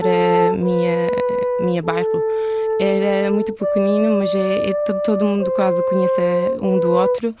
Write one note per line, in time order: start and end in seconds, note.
0.00 0.58 A4
0.61 1.81 B4
1.83 3.60 A4
3.60 5.39 D5
5.39 6.59 C5
6.59 7.18 B4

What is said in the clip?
era minha minha bairro. Era muito pequenino, mas é, é to- todo mundo quase conhece um do outro.